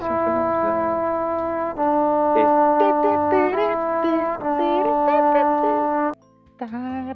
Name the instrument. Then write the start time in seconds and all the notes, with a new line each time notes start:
trombone
0.00 E4
1.76 D4
3.51 E4
4.40 D4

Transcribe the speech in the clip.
se me fue el nombre, la... Eh,